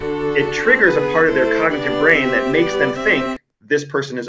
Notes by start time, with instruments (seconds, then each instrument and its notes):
0.00 cello D3, viola D4, violin F#4 A4
0.44 cello D4
0.63 cello C4
0.84 cello B3, violin G#4 B4
1.26 cello A3, viola E4, violin A4 C5
1.69 cello B3, viola D4, violin G4 D5
2.10 viola C4, cello C4, violin E5
2.53 viola G3, cello B3, violin D5
2.93 viola C4, cello C4, violin E5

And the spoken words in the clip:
it triggers a part of their cognitive brain that makes them think this person is